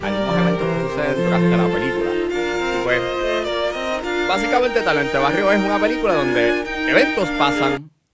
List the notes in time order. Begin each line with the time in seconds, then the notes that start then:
0.00 G3 G4 A#4 D5
0.27 F3
0.58 E3 C5
0.88 C3
1.14 F3 F4 A4
1.71 F4
2.00 D#4
2.29 D4 A#4 F5
2.59 C4
2.88 A#3 C5 D#5
3.21 A3
3.44 A#3 A#4 D5
3.71 C4 D#5
3.91 D#4
4.01 D4 F4 F5
4.34 A#3 D4
4.62 D#4 G5
5.16 D4
5.48 D#4
6.07 D4 F4 G#5
6.64 D#4 G5
7.19 A#3 D4 F5
7.52 G#4